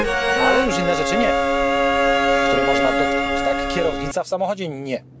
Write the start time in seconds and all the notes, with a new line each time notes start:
0.00 A#3 A#4 C#5 F#5
0.34 C4
0.66 C#4 G#4 F5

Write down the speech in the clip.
ale już inne rzeczy nie, które można dotknąć, tak? Kierownica w samochodzie nie,